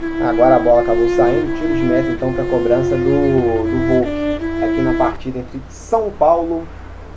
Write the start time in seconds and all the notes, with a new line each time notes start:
0.00 E4
0.73 F4
1.45 E4
2.19 F4
3.64 E4
4.03 D4
4.40 E4